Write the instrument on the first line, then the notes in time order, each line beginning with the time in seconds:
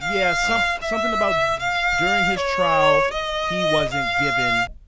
violin
0.00 F5
0.81 E5
1.59 F5
2.36 C#5
3.11 D#5
3.91 F5